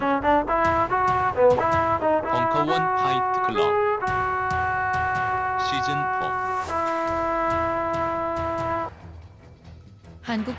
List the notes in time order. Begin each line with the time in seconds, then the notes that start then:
0.00 C#4
0.22 D4
0.48 E4
0.90 F#4
1.35 B3
1.59 E4
2.01 D#4
2.24 E4
2.67 F#4
3.54 G#4
4.01 F#4
6.68 E4